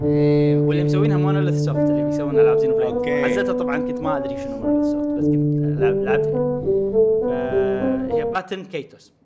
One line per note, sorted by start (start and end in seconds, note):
0.00 1.72 D3
1.74 2.31 D4
2.31 2.89 A3
2.90 4.02 B3
4.02 4.60 C#4
4.63 5.18 D4
5.18 5.76 D3
5.78 6.06 G3
6.06 6.33 A3
6.33 6.61 B3
6.64 6.92 G3
6.92 7.21 A3
7.21 7.50 B3
7.50 7.79 G3
7.80 8.09 C4
8.09 8.35 A#3